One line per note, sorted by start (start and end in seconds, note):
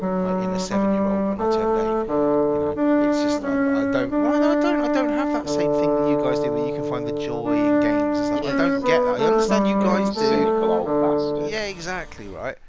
0.00 0.67 F#3
0.69 1.37 G3
1.37 2.05 A3
2.07 2.74 D3
2.75 3.41 D4
3.41 4.08 C#4
4.09 5.44 D4
5.44 7.43 D3
7.43 8.44 D4
8.47 8.80 C#4
8.81 9.14 B3
9.17 9.47 A3
9.47 10.14 G3
10.14 10.81 A3
10.84 11.51 D3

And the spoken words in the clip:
my inner seven year old when I turned eight. You know, it's just Oh. I, mm. I don't. Well, I don't. I don't have that same thing that you guys do, where you can find the joy in games and stuff. I don't get that. I understand you guys you do. Cynical old bastard. Yeah, exactly right.